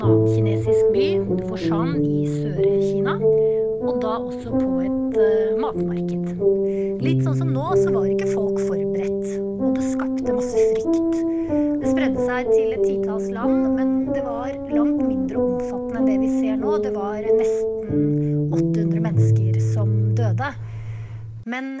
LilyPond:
\new Staff \with { instrumentName = "tuba" } { \time 4/4 \tempo 4 = 94 a,4 a8 g8 fis8 e8 d4 | g4 a4 b4 c'4 | a4 f4 g4 c4 | g2. c'4 |
b8 a8 e'4 d'8 c'8 b8 a8 | g4 c'4 cis'4 d'8 c'8 | b4 c'4 gis4 a4 | d4 e4 a,2 | }